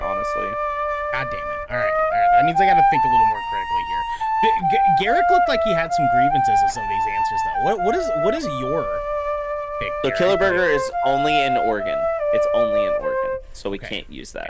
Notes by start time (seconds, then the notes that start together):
0.00 D5
1.68 D#5
2.10 F5
2.54 G5
2.93 A5
3.34 A#5
4.18 A5
4.61 G5
5.05 F5
5.45 E5
5.88 F5
6.29 G5
6.74 A5
7.53 G5
7.77 F5
7.97 E5
8.41 D5
10.07 E5
10.49 C5
10.91 F5
11.77 E5
12.19 D5
13.00 C5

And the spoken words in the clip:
Honestly, God damn it! All right, all right. That means I got to think a little more critically here. G- G- Garrick looked like he had some grievances with some of these answers, though. What what is what is your pick? the Killer Burger is only in Oregon. It's only in Oregon, so we Okay. can't use that.